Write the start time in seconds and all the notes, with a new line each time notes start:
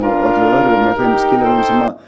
0.00 D4 F4 A#4 F5
0.95 D#4 G4 G5
1.39 A4 C5